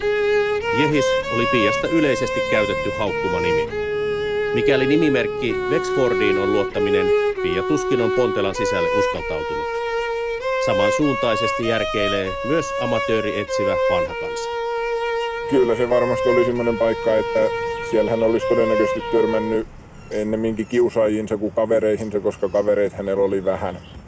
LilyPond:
\new Staff \with { instrumentName = "violin" } { \time 4/4 \tempo 4 = 98 gis'4 ais'8 c''8 cis''4 c''4~ | c''4 ais'4 gis'2~ | gis'4 fis'2 gis'4 | fis'2 b'4 ais'4~ |
ais'4 c''4 cis''4 dis''4 | cis''2 c''4 ais'4~ | ais'2 c''4 ais'4~ | ais'2 c''4 ais'4 | }